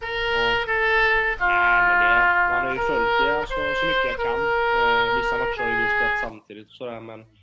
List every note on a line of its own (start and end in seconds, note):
0.01 0.66 A#4
0.66 1.36 A4
1.39 2.76 F4
2.76 3.45 A#4
3.49 4.18 C5
4.18 5.57 A#4
5.57 6.26 G#4